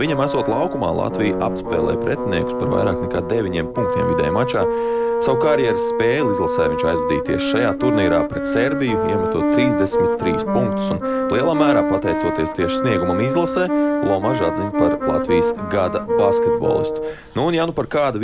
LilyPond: \new Staff \with { instrumentName = "bassoon" } { \time 4/4 \tempo 4 = 112 cis2 fis,4 ais,4 | b,2. b4~ | b8 ais2. b8~ | b4. cis'4 d'4 cis'8~ |
cis'8 a4 d'4 ais8 a8 g8~ | g8 c'4 d'4 dis'4 c'8~ | c'4. d'4 dis'4 d'8 | c'8 ais8 gis4 ais4 dis4 | }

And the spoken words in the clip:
viņam esot laukumā Latvija apspēlēja pretiniekus par vairāk nekā 9 punktiem vidēji mačā. Savu karjeras spēli izlasē viņš aizvadīja tieši šajā turnīrā pret Serbiju, iemetot 33 punktus, un lielā mērā pateicoties tieši sniegumam izlasē, Lomaža atzina par Latvijas gada basketbolistu. Nu, un ja nu par kādu